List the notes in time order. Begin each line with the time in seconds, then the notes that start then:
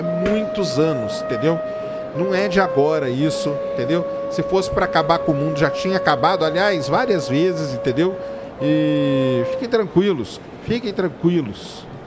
0.00 D#5
2.13 C5
3.19 C#5
8.57 C5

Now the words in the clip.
É muitos anos, entendeu? Não é de agora isso, entendeu? Se fosse para acabar com o mundo, já tinha acabado, aliás, várias vezes, entendeu? E fiquem tranquilos, fiquem tranquilos,